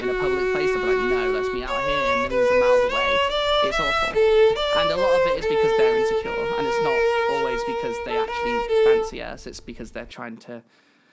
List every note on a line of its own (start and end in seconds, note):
0.00 1.66 F#4
1.67 2.29 C#5
2.30 2.89 B4
2.89 3.30 C#5
3.30 3.71 D5
3.71 4.12 E5
4.14 4.55 A4
4.56 4.95 D5
4.95 5.37 C5
5.41 6.22 A4
6.22 8.07 A#4
8.07 8.27 A4
8.27 8.68 A#4
8.68 9.09 A4